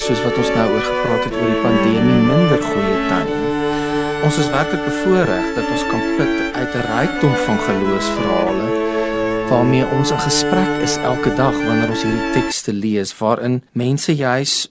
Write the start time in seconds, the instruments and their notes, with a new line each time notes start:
0.00 cello D4, viola F#4, violin A4 D5
0.32 cello C#4
0.65 cello B3, violin B4
1.29 cello A3, viola E4, violin A4 C#5
1.62 cello G3
1.92 cello F#3, viola D4, violin D5
2.29 cello D3
2.61 cello A3, violin E5
2.91 viola C#4
3.24 cello D3, viola D4, violin F#5
4.56 cello D4
5.21 cello C#4, viola E4, violin A5
5.56 viola D4
5.87 viola E4
6.19 violin G5
6.52 viola D4, cello D4, violin F#5
6.88 cello C#4
7.15 cello B3, violin B4
7.49 cello A3
7.81 cello G#3, viola E4, violin E5
8.15 violin D5
8.46 cello A3, violin A4 C#5
9.13 cello A2
9.76 cello D3, viola D4, violin F#5
11.27 cello D4
11.58 violin G5
11.89 cello C#4, viola E4, violin A5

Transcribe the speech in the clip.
soos wat ons nou oor gepraat het oor die pandemie minder goeie tye. Ons is werklik bevoorreg dat ons kan put uit 'n rykdom van geloofsverhale waarmee ons in gesprek is elke dag wanneer ons hierdie tekste lees waarin mense juis